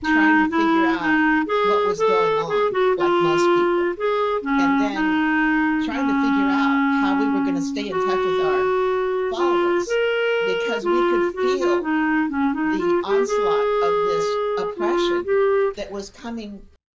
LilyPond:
\new Staff \with { instrumentName = "clarinet" } { \time 4/4 \tempo 4 = 122 dis'4 e'4 dis'4 gis'4 | a'4 gis'8 fis'8 f'2 | gis'4 cis'4 dis'2 | cis'1 |
fis'2. f'4 | ais'2 f'4 fis'8 f'8 | dis'4 cis'8 dis'8 f'8 g'8 gis'4~ | gis'2 f'4 g'4 | }